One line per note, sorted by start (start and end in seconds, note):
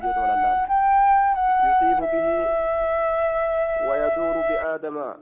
0.00 0.67 F#5
0.68 1.34 G5
1.34 2.00 F#5
2.00 4.65 E5